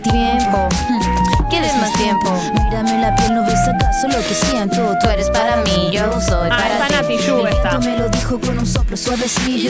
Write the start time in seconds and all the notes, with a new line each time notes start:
0.00 G5
0.70 G#5
0.93 A#5
1.42 G#5
1.88 A#5
2.30 G#5
2.82 G5
3.28 F5
3.72 G5
4.07 F5
4.18 D#5
4.67 F5
5.11 D5
5.95 E5
6.86 D5
7.78 E5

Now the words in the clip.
Tiempo, ¿Quieres más tiempo? Mírame la piel, ¿no ves acaso lo que siento? Tú eres para mí, yo soy Ah, para ti. Viento me lo dijo con un soplo suavecillo.